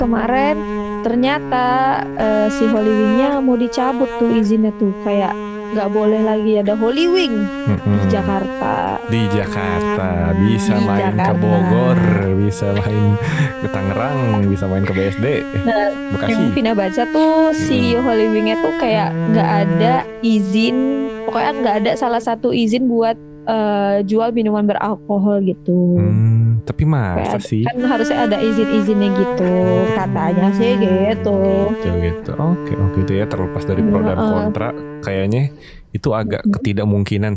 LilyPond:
\new Staff \with { instrumentName = "cello" } { \time 4/4 \tempo 4 = 54 gis4 cis4 cis'8 c'8 ais4 | gis2 cis'4 c'4 | ais8 gis8 g4 f4 ais4 | c'4 cis'2 dis'4 |
e'4 e4 a2 | d1~ | d4 d'8 cis'8 b8 a8 g4 | a4 d2. | }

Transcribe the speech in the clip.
kemarin ternyata eh, si Holy Wing-nya mau dicabut tuh izinnya tuh kayak nggak boleh lagi ada Holy Wing di Mm-mm. Jakarta. Di Jakarta bisa Di main ke Jakarta. Bogor, bisa main ke Tangerang, bisa main ke BSD, Yang Bekasi. Vina baca tuh si Mm-mm. Holy Wing-nya tuh kayak nggak ada izin, pokoknya nggak ada salah satu izin buat eh, jual minuman beralkohol gitu. Hmm, tapi masa ada- sih? kan harusnya ada izin-izinnya gitu, tapi- katanya sih Hmm, gitu. Gitu gitu. Oke oke itu ya terlepas dari pro dan kontra, kayaknya itu agak Mm-mm. ketidakmungkinan